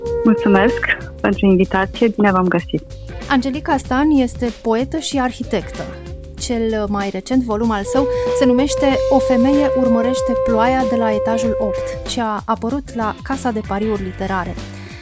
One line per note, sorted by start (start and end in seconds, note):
0.00 0.84 A#4
0.84 7.80 C5
7.84 8.68 B4
8.68 12.14 C5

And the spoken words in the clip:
Mulțumesc pentru invitație, bine v-am găsit! Angelica Stan este poetă și arhitectă cel mai recent volum al său se numește O femeie urmărește ploaia de la etajul 8 și a apărut la Casa de Pariuri Literare.